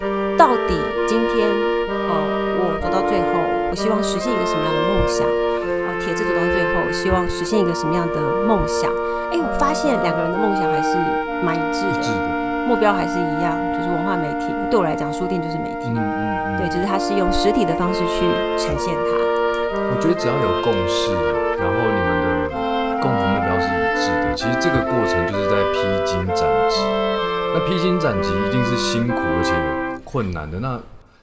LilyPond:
<<
  \new Staff \with { instrumentName = "flute" } { \time 4/4 \tempo 4 = 64 d''2 dis''4 f''4 | dis''4 d''4 c''2 | d''2 dis''4 g''4 | f''1~ |
f''4 g''4 f''4 dis''4 | d''4 dis''4 d''4 c''4 | f''2 e''4 d''8 e''8 | f''8 e''8 d''2 c''4 | }
  \new Staff \with { instrumentName = "oboe" } { \time 4/4 ais'1~ | ais'8 c''4 ais'8 a'2 | ais'1~ | ais'1~ |
ais'2. c''4 | ais'4. c''4 ais'16 a'16 g'4 | c''8 ais'8 a'4 g'8 a'8 b'4 | c''2 b'4 g'4 | }
  \new Staff \with { instrumentName = "clarinet" } { \time 4/4 g'4 f'4 g'4 f'4 | g'8 f'2.~ f'8~ | f'2 ais4 dis'4 | d'1~ |
d'4 dis'4 f'2~ | f'4 g'8 f'4. e'8 d'8 | c'4. d'8 e'8 f'8 g'4 | a'2 g'8 f'8 e'4 | }
  \new Staff \with { instrumentName = "bassoon" } { \time 4/4 g8 a8 ais4 g4 d4 | g8 a8 ais4 f2 | ais2 fis8 f8 dis4 | ais1~ |
ais4 dis'4 d'4 a4 | ais4 g8 a8 ais2 | a8 g8 a8 b8 c'4 b4 | a8 g8 f4 g4 c4 | }
>>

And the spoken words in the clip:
到底今天呃，我走到最后，我希望实现一个什么样的梦想？哦，铁子走到最后，希望实现一个什么样的梦想？哎，我发现两个人的梦想还是蛮一致的，一致的，目标还是一样，就是文化媒体。对我来讲，书店就是媒体，嗯嗯嗯，对，只是它是用实体的方式去呈现它。我觉得只要有共识，然后你们的共同目标是一致的，其实这个过程就是在披荆斩棘。那披荆斩棘一定是辛苦而且困难的。那